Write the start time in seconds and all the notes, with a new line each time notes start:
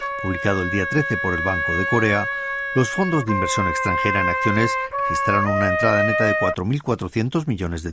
0.00 C#5
3.27 C5
4.91 C#5
5.45 D#5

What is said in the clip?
publicado el día 13 por el Banco de Corea, los fondos de inversión extranjera en acciones registraron una entrada neta de 4.400 millones de